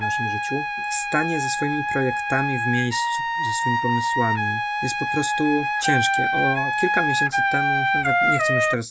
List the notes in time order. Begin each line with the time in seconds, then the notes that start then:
0.00 G#5
2.90 A#5
4.36 G#5
5.83 G5
6.55 G#5
7.32 G5
8.04 F5
8.39 D#5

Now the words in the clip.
naszym życiu. Stanie ze swoimi projektami w miejscu, ze swoimi pomysłami jest po prostu ciężkie. O kilka miesięcy temu, nawet nie chcę już teraz